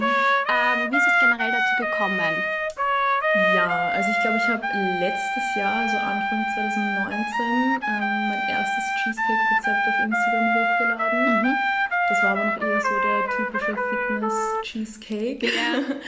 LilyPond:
\new Staff \with { instrumentName = "trumpet" } { \time 4/4 \tempo 4 = 131 cis''4 dis''4 f''4 fis''4 | dis''2 cis''4 dis''4 | f''2 g''2~ | g''2.~ g''8 gis''8 |
ais''4 gis''8 g''2~ g''8 | a''4 g''4 f''2 | e''4 g''4 f''4 e''8 d''8 | c''4 b'8 c''16 d''16 b'4 a'4 | }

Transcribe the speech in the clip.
Mhm. Ähm, wie ist es generell dazu gekommen? Ja, also ich glaube, ich habe letztes Jahr, also Anfang 2019, ähm, mein erstes Cheesecake-Rezept auf Instagram hochgeladen. Mhm. Das war aber noch eher so der typische Fitness-Cheesecake. Ja.